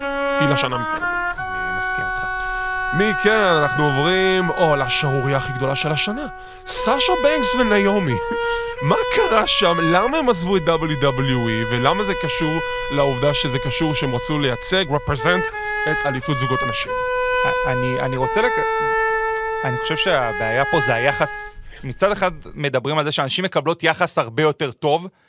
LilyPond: \new Staff \with { instrumentName = "oboe" } { \time 4/4 \tempo 4 = 89 cis'4 dis'8 f'8 fis'2~ | fis'1~ | fis'2 b'2 | ais'4 b'4 cis''4 b'4~ |
b'1~ | b'2~ b'8 a'8 gis'4 | cis''4 b'2 a'4~ | a'2 gis'2 | }